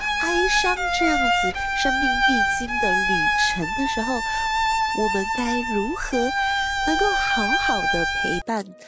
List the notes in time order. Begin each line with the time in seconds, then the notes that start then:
0.00 G#5
0.76 F5
1.54 G5
2.67 G#5
3.61 A5
6.11 G5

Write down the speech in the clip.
哀伤这样子生命必经的旅程的时候，我们该如何能够好好的陪伴